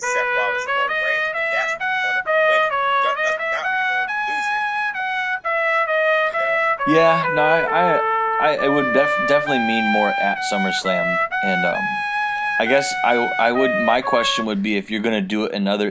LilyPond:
\new Staff \with { instrumentName = "trumpet" } { \time 4/4 \tempo 4 = 133 b'4. cis''8 dis''4 e''4 | fis''4 dis''4 cis''4 dis''8 e''8 | fis''4 gis''2 fis''4 | e''4 dis''4 e''4 cis''4 |
b'4 a'2 d''4~ | d''4 g''2 fis''4 | e''4 fis''4 gis''2 | fis''2 dis''4 cis''4 | }